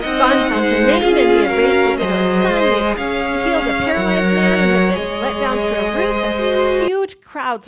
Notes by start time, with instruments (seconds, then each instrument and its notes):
0.00 cello C4, viola D#4, violin D#5 F#5
0.52 cello G#3, violin C5
1.00 cello C#4, viola F4, violin G#4 F5
1.47 viola F#4, violin A#4
1.97 cello F#3, viola G#4, violin C5 D#5
2.47 cello G#3
2.96 cello C#4, violin C#5 F5
3.93 cello F#3, viola A#4, violin F#5
4.93 cello G#3, viola G#4, violin D#5
5.93 violin C5
6.38 viola F#4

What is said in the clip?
gone down to Nain and he had raised the widow's son. He had healed a paralyzed man who had been let down through a roof, and huge crowds